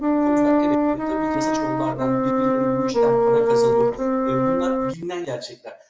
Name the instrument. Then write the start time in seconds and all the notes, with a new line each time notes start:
bassoon
0.00 D4
0.97 D#4
1.97 C4
2.93 A#3
3.97 C4